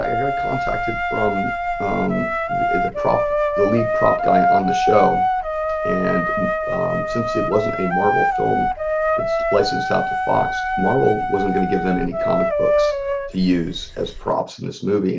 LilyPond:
\new Staff \with { instrumentName = "flute" } { \time 4/4 \tempo 4 = 144 f''1~ | f''4 e''4 f''4 d''4~ | d''4 dis''4 f''4 fis''4~ | fis''4 dis''2.~ |
dis''2 e''4 g''4 | fis''4 dis''4 e''4 fis''4~ | fis''1~ | fis''4 e''4 d''4 cis''4 | }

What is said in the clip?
I got contacted from um, the, the, prop, the lead prop guy on the show. And um, since it wasn't a Marvel film, it's licensed out to Fox. Marvel wasn't going to give them any comic books to use as props in this movie.